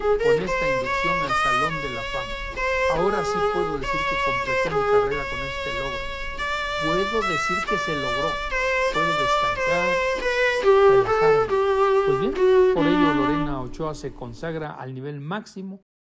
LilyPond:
\new Staff \with { instrumentName = "viola" } { \time 4/4 \tempo 4 = 141 gis'8 ais'8 c''4 cis''4 dis''4 | cis''2 c''4 gis'4~ | gis'4 cis''4. c''8 gis'4 | cis''2. d''4~ |
d''4 e''4 d''2 | c''4 d''4. c''4. | b'4 g'4 a'4 g'4~ | g'4 fis'4 d'2 | }